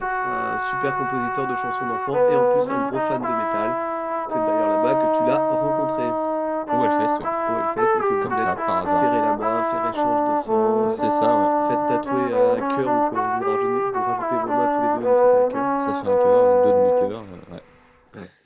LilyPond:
\new Staff \with { instrumentName = "trombone" } { \time 4/4 \tempo 4 = 112 fis'1 | b4 cis'8 dis'8 e'2 | dis'1~ | dis'8 d'4 e'4 a'8 g'8 fis'8 |
e'8 d'4 e'4 d'4 a8~ | a8 d'2 cis'8 b8 cis'8 | d'8 fis'8 g'4 fis'8 e'8 d'4 | b4 cis'4 b2 | }